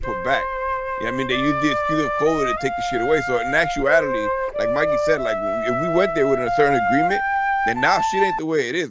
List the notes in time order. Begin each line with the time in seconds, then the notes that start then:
0.03 C5
1.30 D5
2.25 D#5
2.56 F5
3.86 C5
4.53 D5
5.16 E5
6.44 F5
7.08 G5
7.74 A5